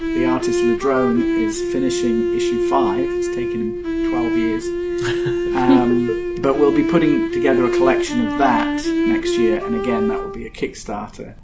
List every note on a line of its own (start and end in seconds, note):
0.00 0.38 E4
0.40 0.79 F4
0.79 1.15 G4
1.15 1.54 E4
1.54 3.84 F4
3.84 4.60 E4
4.60 6.53 F4
6.53 7.30 E4
7.30 8.07 F4
8.07 8.84 D4
8.84 9.22 E4
9.22 9.59 F4
9.59 10.36 G4